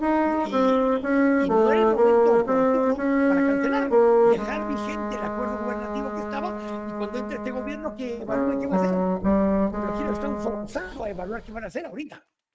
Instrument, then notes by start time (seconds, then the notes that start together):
bassoon
0.00 D#4
0.51 C4
1.02 C#4
1.48 A3
1.96 A#3
2.46 C4
2.96 C#4
3.89 A#3
4.35 G#3
8.26 C#3
8.70 F#3
9.23 G3
9.71 G#3